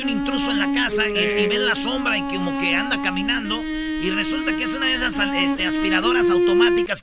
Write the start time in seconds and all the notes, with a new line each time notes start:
0.00 C#4
0.88 G#3
1.73 C#4
3.44 D#4
5.13 C#4
5.58 D#4
6.02 F4